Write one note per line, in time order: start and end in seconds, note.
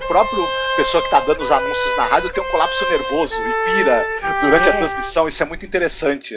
0.00 1.38 C5
1.38 2.32 B4
2.33 3.27 C5
3.30 4.21 A4
4.21 5.15 G4